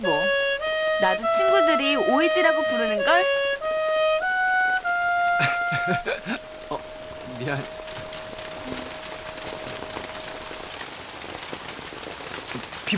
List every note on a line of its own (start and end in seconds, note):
0.03 0.59 C#5
0.59 1.19 D#5
1.22 1.81 E5
1.81 2.97 D#5
2.97 3.57 C#5
3.60 4.20 D#5
4.20 4.80 F#5
4.83 6.02 F5
6.02 10.78 D#5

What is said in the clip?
뭐. 나도 친구들이 오이지라고 부르는 걸? 미안. 비